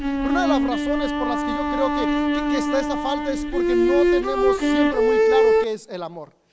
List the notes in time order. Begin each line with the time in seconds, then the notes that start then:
0.00 C#4
0.70 D4
3.52 F4
4.23 G4
4.59 D4
4.93 A4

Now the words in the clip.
Pero una de las razones por las que yo creo que, que está esta falta es porque no tenemos siempre muy claro qué es el amor.